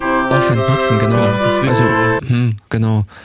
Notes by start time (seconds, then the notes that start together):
0.00 C3 E4 G4 C5
0.29 F4 D5
0.53 C4 G4 C5 E5
1.10 G3 B4 D5
1.39 F4
1.66 A3 E4 A4 C5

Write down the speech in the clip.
Aufwand nutzen, genau. genau das Risiko also, hm, genau.